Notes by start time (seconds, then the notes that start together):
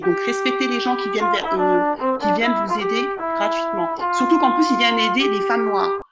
0.02 G4
1.19 F4
1.44 E4
1.57 D4
1.99 C4
2.21 D4
2.41 E4
2.69 F4
2.80 G4
3.18 E4
4.00 F4
5.19 G4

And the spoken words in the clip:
Donc respectez les gens qui viennent, vers, euh, qui viennent vous aider gratuitement. Surtout qu'en plus ils viennent aider les femmes noires.